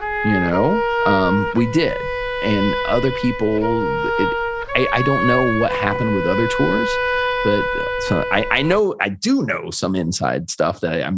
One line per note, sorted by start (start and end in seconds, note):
0.00 0.52 G#4
0.52 1.55 A#4
1.56 3.61 B4
3.61 4.65 A#4
4.67 5.68 C#5
5.68 8.78 B4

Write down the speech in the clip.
you know, um, we did. And other people, it, I, I don't know what happened with other tours but uh, so I, I know I do know some inside stuff that I, am